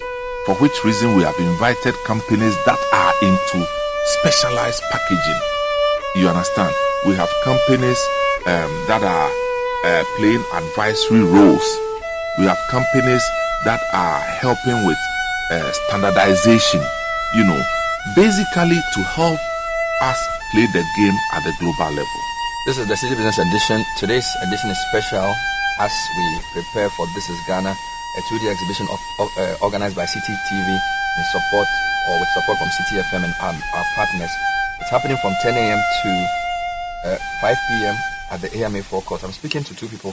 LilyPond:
\new Staff \with { instrumentName = "violin" } { \time 4/4 \tempo 4 = 50 b'2 cis''4 d''4 | e''8 d''8 cis''4 d''8 cis''8 b'4~ | b'4 a'4 e''2 | fis''4 d''4 e''4 fis''4 |
e''4 a''4 ais''4 a''4 | fis''4 g''8 a''8 ais''2~ | ais''4 g''2. | gis''8 g''8 f''2 g''4 | }